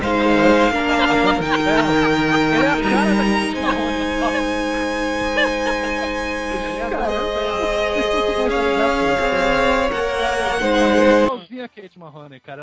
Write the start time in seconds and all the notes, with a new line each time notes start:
0.00 G#3 D#4 C5 F5
0.70 A#3 D4 A#4
1.40 D#3 D#4 G5
2.81 G3 A#5
3.52 G#3 C5 G#5
7.03 G#4 D#5
8.46 C#4 C#5 F5
9.19 C4
9.90 A#3 A#4 F#5
10.60 G#3 D#4 C5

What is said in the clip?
eu tô falando. A Dama de Ferro. Ele é a cara da Kate Marrone, cara. Ele é a Dama Cara, de Ferro. eu tô com vontade da noite, sério mesmo. Cara, eu vi uma. Ele é vi uma- igualzinho a Kate Marrone, cara.